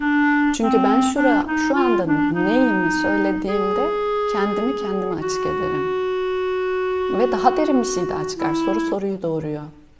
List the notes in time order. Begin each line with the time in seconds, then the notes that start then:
0.00 D4
0.61 C4
1.14 D4
1.44 D#4
1.73 F4
2.04 D4
2.32 D#4
3.45 G#4
5.18 F#4
8.36 E4